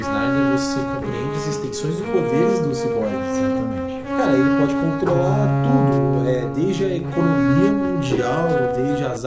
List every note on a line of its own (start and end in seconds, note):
0.00 1.02 C#4
1.02 2.04 G#3
2.04 3.04 A#3
3.04 4.04 C4
4.04 5.06 C#4
5.09 7.10 C#3
7.10 8.12 C#4
8.16 9.17 B3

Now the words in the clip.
Snyder, você compreende as extensões dos poderes do Cyborg. Exatamente. Cara, ele pode controlar tudo, é, desde a economia mundial, desde as